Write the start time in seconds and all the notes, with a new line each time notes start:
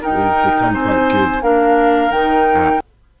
0.00 D#4 A#4 G5
0.73 C4 C5 G#5
1.42 A#3 D4 A#4 F5
2.10 D#3 D#4 G5